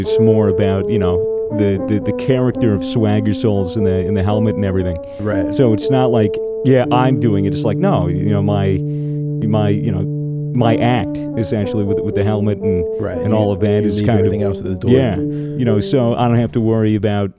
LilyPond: \new Staff \with { instrumentName = "tuba" } { \time 4/4 \tempo 4 = 119 a4. gis8 a4 d'8 c'8 | b4 c'2 b8 a8~ | a8 b4 cis'4 d'4 a8~ | a4. d2~ d8~ |
d1~ | d4 d'4. cis'8 b8 a8 | g4 a4 b4 gis4 | a8 g8 fis8 e8 d4 g4 | }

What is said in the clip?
it's more about, you know, the, the, the character of Swagger Souls in the in the helmet and everything. right. So it's not like, yeah, I'm doing it. It's like, no, you know, my my you know my act essentially with with the helmet and right. and all of that you is kind of everything else at the door. yeah, you know. So I don't have to worry about